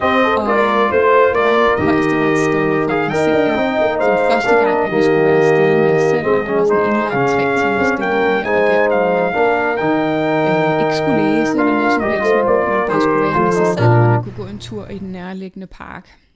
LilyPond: <<
  \new Staff \with { instrumentName = "trumpet" } { \time 4/4 \tempo 4 = 135 dis''4 d''4 c''4 d''4 | dis''2~ dis''8 f''8 g''4~ | g''4 f''4. dis''4.~ | dis''2. c''4 |
f''2 g''4 gis''4 | f''2 g''2~ | g''2 f''4 dis''4 | d''4 c''2 ais'4 | }
  \new Staff \with { instrumentName = "horn" } { \time 4/4 g'8 a'8 ais'4 c''4 ais'4~ | ais'2. dis''4~ | dis''4 c''4 ais'4 g'4~ | g'2 gis'2~ |
gis'2 ais'4 c''4~ | c''4 ais'2.~ | ais'2.~ ais'8 c''8~ | c''8 ais'4. a'4 f'4 | }
  \new Staff \with { instrumentName = "trombone" } { \time 4/4 c'4 f'2. | g'2~ g'8 gis'8 ais'4 | dis'2 d'4 ais4~ | ais2 c'8 cis'8 dis'4 |
cis'2. dis'4~ | dis'4 d'4 dis'2~ | dis'2 f'4 g'8 f'8~ | f'4 g'4 f'8 dis'8 d'4 | }
  \new Staff \with { instrumentName = "tuba" } { \time 4/4 c'4 ais4 a4 ais4 | dis2. dis'8 d'8 | c'8 ais8 gis4 ais4 dis4~ | dis2 gis2 |
cis4 cis'8 c'8 ais4 gis4~ | gis4 ais4 dis2~ | dis4 dis'4 d'4 g8 a8 | ais4 dis4 f4 ais,4 | }
>>